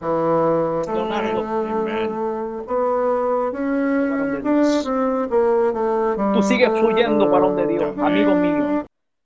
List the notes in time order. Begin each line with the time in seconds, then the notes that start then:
0.01 E3
0.85 A3
2.67 B3
3.51 C#4
4.43 D4
4.84 C4
5.29 A#3
5.73 A3
6.16 G3
6.60 A3
7.03 D3
7.96 D4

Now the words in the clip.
Leonardo. Amén. sigue fluyendo, varón de Dios. Tú sigues fluyendo, varón de Dios, Amén. amigo mío.